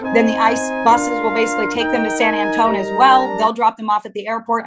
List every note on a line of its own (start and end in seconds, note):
0.00 0.87 C4
0.00 0.88 D#4
0.00 0.87 C5
0.00 0.89 G#5
0.87 1.74 D4
0.87 1.75 F4
0.87 3.48 A#4
0.87 1.76 F5
1.75 2.62 D#4
1.75 3.07 D#4
1.75 2.20 G5
2.20 2.63 G#5
2.64 3.48 G3
2.64 3.48 A#5
3.07 3.48 D4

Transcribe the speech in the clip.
Then the ICE buses will basically take them to San Antonio as well. They'll drop them off at the airport.